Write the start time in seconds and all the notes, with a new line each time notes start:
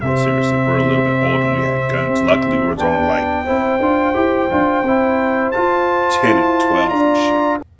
0.00 C3 C4 G4 E5
2.07 C4
2.76 B3 D4 G5
3.43 C4 E4 C5
3.79 D4 F4
4.14 E4 G4
4.49 D4 F4
4.82 C4 E4
5.51 F4 A5
6.23 E4
6.89 D4 D5 A#5